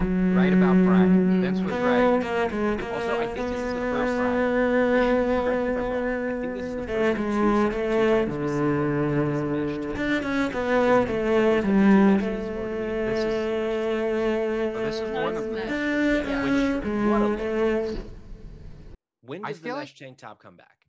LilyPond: \new Staff \with { instrumentName = "cello" } { \time 4/4 \tempo 4 = 107 fis2. b4 | ais8 gis8 ais4 b2~ | b1~ | b16 a8 gis4 a4 d4~ d16~ |
d4.~ d16 d'8 cis'8 b4 a16~ | a8. g4 a2~ a16~ | a1 | d'4 cis'4 gis4 a4 | }